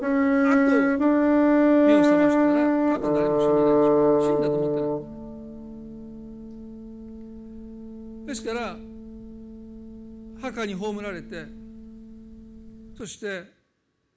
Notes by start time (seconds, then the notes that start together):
0.00 C#4
0.99 D4
3.00 D3
4.99 A3